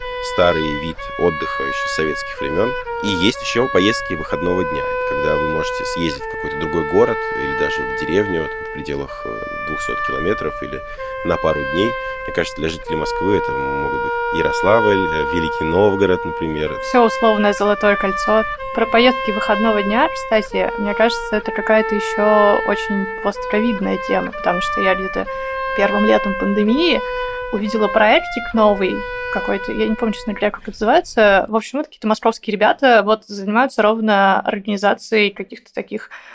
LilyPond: \new Staff \with { instrumentName = "oboe" } { \time 4/4 \tempo 4 = 63 b'4 cis''4. b'8 ais'8 cis''8~ | cis''8 b'2 a'4.~ | a'4. d''2 c''8~ | c''4. ais'2~ ais'8~ |
ais'4. c''4 d''4 c''8~ | c''4. ais'4 a'4.~ | a'8 b'8 c''8 d''4 c''4. | b'4 c''8 f''8 b'2 | }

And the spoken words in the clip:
старый вид отдыха еще с советских времен. И есть еще поездки выходного дня. Это когда вы можете съездить в какой-то другой город или даже в деревню там, в пределах 200 э, километров или на пару дней. Мне кажется, для жителей Москвы это могут быть Ярославль, э, Великий Новгород, например. Все условное Золотое кольцо. Про поездки выходного дня, кстати, мне кажется, это какая-то еще очень постковидная тема, потому что я где-то первым летом пандемии увидела проектик новый, какой-то, я не помню, честно говоря, как это называется. В общем, это какие-то московские ребята вот занимаются ровно организацией каких-то таких